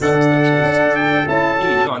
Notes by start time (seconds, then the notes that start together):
0.00 D3 D4 A4 F#5
0.62 D4
0.95 G5
1.26 C#4 E4 A5
1.58 F#4